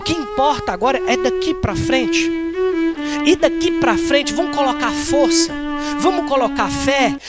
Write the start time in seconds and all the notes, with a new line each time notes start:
0.00 G#4
0.84 F#4
1.69 E4
2.54 F#4
2.73 E4
2.96 D4
3.40 E4
4.22 D4
5.06 E4
5.48 D4
6.34 C#4